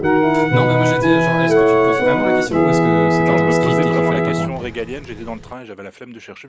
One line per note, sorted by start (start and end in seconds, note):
0.00 0.50 D#3
0.00 0.22 F#4
0.00 0.50 A#4
0.00 1.02 F#5
0.22 0.47 E4
0.50 1.00 B2
0.50 0.98 D#4
0.50 1.50 B4
0.98 1.48 E3
0.98 1.98 E4
0.98 1.50 G#5
1.48 1.98 A3
1.48 2.02 C#5
1.48 2.50 F#5
1.99 2.49 B3
1.99 2.49 D#4
1.99 2.22 B4
2.22 2.47 F#4
2.50 4.50 E3
2.50 4.53 B3
2.50 4.50 G#4
2.50 4.51 E5